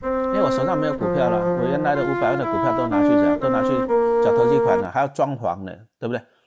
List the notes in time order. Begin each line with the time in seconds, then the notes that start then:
0.01 C4
0.99 F3
1.93 F4
2.41 E4
2.89 D4
3.40 C4
3.87 A#3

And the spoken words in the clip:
因为我手上没有股票了，我原来的五百万的股票都拿去怎样？都拿去。缴投机款呢，还要装潢呢，对不对？